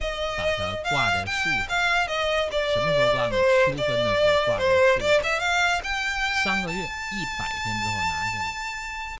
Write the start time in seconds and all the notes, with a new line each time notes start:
0.00 D#5
0.83 F5
1.26 G5
1.68 F5
2.07 D#5
2.51 D5
3.30 C5
3.77 D5
4.57 C5
5.00 D5
5.23 E5
5.39 F5
5.83 G5
6.67 A5